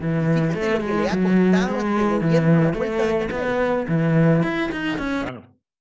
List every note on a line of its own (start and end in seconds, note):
0.00 0.54 E3
0.54 0.80 A3
0.80 1.08 G#3
1.11 1.66 F#3
1.67 2.20 G#3
2.20 2.73 E3
2.73 3.29 A3
3.31 3.86 B3
3.88 4.42 E3
4.42 4.70 E4
4.71 4.98 D#4
4.98 5.26 C#4